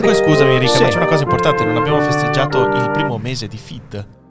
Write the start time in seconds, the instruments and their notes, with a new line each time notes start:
0.00 tuba G3, trombone A#3, horn G4, trumpet D#5
0.32 tuba A3, trombone C4
0.60 tuba A#3, trombone D4, horn F4, trumpet D5
0.91 trombone D#4, horn G4
1.24 tuba F3, trombone F4, horn A4, trumpet C5
1.57 tuba D#3
1.87 tuba D3, trombone F#4, trumpet D5
2.50 tuba G3, trombone D4, horn G4, trumpet A#4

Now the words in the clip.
comunque scusami Rica, ma Sì. c'è una cosa importante, non abbiamo festeggiato il primo mese di feed.